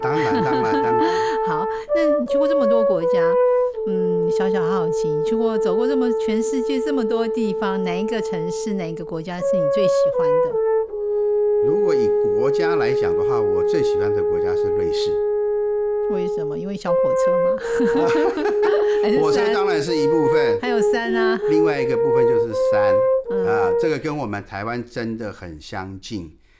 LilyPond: \new Staff \with { instrumentName = "horn" } { \time 4/4 \tempo 4 = 80 a'2~ a'8 d''8 cis''4 | b'4 a'2.~ | a'1~ | a'8 cis''4 b'8 a'8 gis'4.~ |
gis'1~ | gis'2~ gis'8 c''4 ais'8~ | ais'8 gis'2 ais'4 gis'8 | fis'8 gis'8 ais'4 c''4 ais'4 | }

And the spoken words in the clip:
当然当然当然。好，那你去过这么多国家，嗯，小小好奇，你去过走过这么全世界这么多地方，哪一个城市、哪一个国家是你最喜欢的？如果以国家来讲的话，我最喜欢的国家是瑞士。为什么？因为小火车嘛？火车？当然是一部分，还有山啊？另外一个部分就是山、嗯啊，这个跟我们台湾真的很相近，